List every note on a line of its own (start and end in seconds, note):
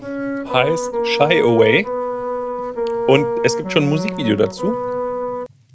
0.00 0.45 C#4
0.47 0.91 B3
0.91 1.82 A#3
1.83 2.74 B3
2.74 3.63 A#3
3.63 4.54 F#3
4.56 5.46 B3